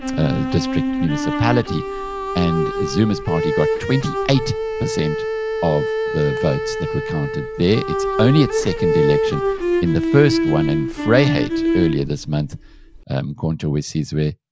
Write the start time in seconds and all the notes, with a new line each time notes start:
0.00 C4
1.08 D4
1.66 G4
3.25 A4
3.80 A#4
4.02 G4
4.34 A4
7.73 G4
8.49 A4
8.66 A#4
8.78 A4
9.30 G4
9.60 F4
9.85 E4
10.96 D4
11.49 E4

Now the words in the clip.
uh, district municipality. And Zuma's party got 28% of the votes that were counted there. It's only its second election. In the first one in Vryheid earlier this month, um, Konto Wesizwe